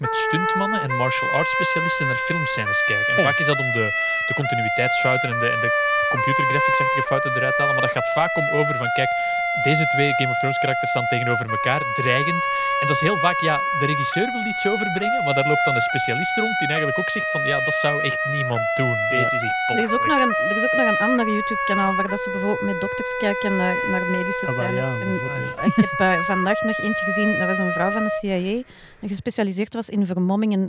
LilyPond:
\new Staff \with { instrumentName = "trumpet" } { \time 4/4 \tempo 4 = 68 a'4 c''2 d''4 | e''4 f''4 d''4 c''4 | d''4 e''4 f''2~ | f''4 cis''2. |
fis''4 f''4 fis''4 dis''4~ | dis''4 e''4 fis''8 cis''8 dis''4 | cis''4 b'2.~ | b'4 cis''4 dis''2 | }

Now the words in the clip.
met stuntmannen en martial arts specialisten naar filmscènes kijken. En ja. vaak is dat om de, de continuïteitsfouten en de, en de computergraphics-achtige fouten eruit halen. Maar dat gaat vaak om over van, kijk, deze twee Game of Thrones karakters staan tegenover elkaar, dreigend. En dat is heel vaak, ja, de regisseur wil iets overbrengen, maar daar loopt dan een specialist rond die eigenlijk ook zegt van, ja, dat zou echt niemand doen. Deze Ja. is echt Er is, ook nog een, er is ook nog een ander YouTube-kanaal waar dat ze bijvoorbeeld met dokters kijken naar, naar medische Ah, scènes. ja, En bijvoorbeeld. ik heb eh, vandaag nog eentje gezien. Dat was een vrouw van de CIA die gespecialiseerd was in vermommingen.